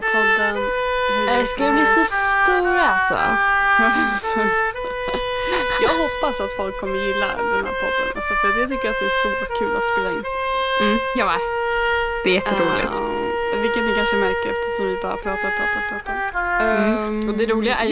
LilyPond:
\new Staff \with { instrumentName = "oboe" } { \time 4/4 \tempo 4 = 114 a'4 b'2 a'4 | g'4 fis'4 g'2 | a'4 b'2.~ | b'4 c''4 ais'8 c''4 d''8~ |
d''8 c''4. ais'4. c''8~ | c''4. ais'2 c''8~ | c''8 ais'2.~ ais'8~ | ais'4 gis'4. g'8 f'4 | }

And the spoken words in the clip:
podden. Hur Det ska bli så stora alltså. Precis. Jag hoppas att folk kommer gilla den här podden. Alltså, för jag tycker att det är så kul att spela in. Mm, jag med. Det är jätteroligt. Uh, vilket ni kanske märker eftersom vi bara pratar, pratar, pratar. Mm. Ehm, Och det roliga är ju